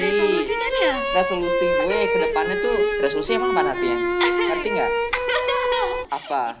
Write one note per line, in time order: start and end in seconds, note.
0.00 0.45 G#4
0.46 0.70 A#4
0.70 0.92 C5
0.92 1.39 C#5
1.42 1.87 C5
1.87 2.32 A#4
2.32 3.25 G#4
3.27 3.73 F#4
3.73 4.64 F4
4.64 5.10 A#4
5.11 6.04 B4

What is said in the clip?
Resolusi kan ya? Resolusi gue ke depannya tuh resolusi emang apa artinya? Ngerti nggak? Apa?